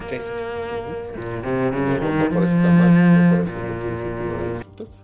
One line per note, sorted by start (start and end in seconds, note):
0.00 1.15 A#3
1.16 1.43 A#2
1.43 1.72 C3
1.72 2.01 C#3
2.01 2.30 D#3
2.30 3.46 F3
3.46 4.62 A#2